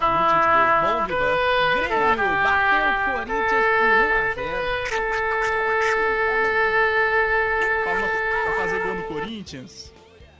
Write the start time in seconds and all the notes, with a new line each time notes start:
0.00 E4
1.09 B4
1.89 A4
2.16 G4
3.28 A4
4.36 B4
4.90 A4